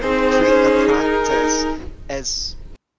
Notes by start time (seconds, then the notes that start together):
0.00 C4 D#4 G#4 C5
0.47 C#4
0.89 D#4 A#4